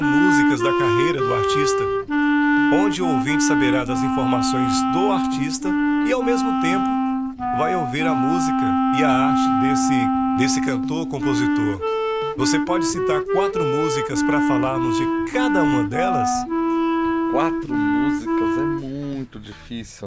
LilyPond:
\new Staff \with { instrumentName = "clarinet" } { \time 4/4 \tempo 4 = 102 d'4 f'4 g'4. d'8~ | d'4 c'8 d'4 c'4.~ | c'4. d'4 c'4.~ | c'8 b4 c'2~ c'8~ |
c'2. d'4 | a'4 d'8 e'8 fis'8 g'8 a'4 | d'4 e'4 d'4 b4 | e'2 d'4 e'4 | }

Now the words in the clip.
músicas da carreira do artista, onde o ouvinte saberá das informações do artista e ao mesmo tempo vai ouvir a música e a arte desse, desse cantor-compositor. Você pode citar quatro músicas para falarmos de cada uma delas? Quatro músicas é muito difícil,